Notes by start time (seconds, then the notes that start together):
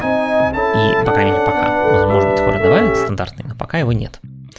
0.00 C4 D#4 G#5
0.06 D#5
0.53 C#4 E4 A4 A5
1.05 D4 F#5
1.29 C#4
1.54 B3 B4
1.82 A3
2.08 G3 E5
2.59 A3 C#4 A4
2.83 G4